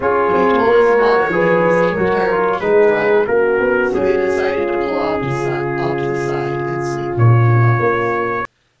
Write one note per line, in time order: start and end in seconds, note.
0.00 0.32 C#4
0.00 0.98 F4
0.00 0.64 G#4
0.00 2.60 C#5
0.32 0.65 C4
0.64 1.28 A#3
0.64 1.29 A#4
0.98 1.31 F#4
1.28 1.93 F3
1.28 1.96 G#4
1.28 1.92 B4
1.92 2.29 F#4
1.92 2.57 A#4
1.98 2.61 F#3
2.31 2.61 F4
2.60 3.26 G#3
2.60 3.26 D#4
2.60 3.27 G#4
2.60 3.25 B4
3.26 3.60 A#3
3.26 8.45 C#4
3.26 4.55 F#4
3.26 3.92 A#4
3.60 3.92 B3
3.93 5.22 C#4
3.93 7.18 G#4
4.55 4.88 F4
4.88 5.20 D#4
5.21 7.16 C#3
5.21 8.45 F4
7.16 7.79 A#2
7.16 8.45 C#5
7.79 8.44 A#3